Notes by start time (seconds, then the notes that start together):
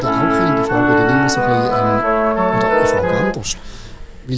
0.00 A2 C#4 E4 A4
0.67 D3 D4 F#4
1.02 C#4
1.33 G#3 B3 B4
1.70 E4
2.01 A3 C#5
2.35 F#3 A4
2.68 D#3 B4
3.01 F3 G#3 G#4